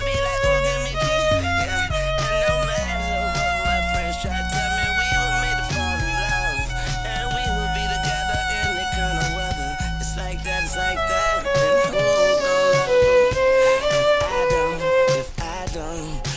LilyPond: \new Staff \with { instrumentName = "violin" } { \time 4/4 \tempo 4 = 126 cis''2 dis''4 f''8 fis''8 | dis''2 f''2~ | f''4 fis''2. | gis''2 fis''2~ |
fis''1~ | fis''2 gis''8 fis''8 e''4 | cis''4 d''4 cis''4 b'4 | c''4 d''4 b'4 c''4 | }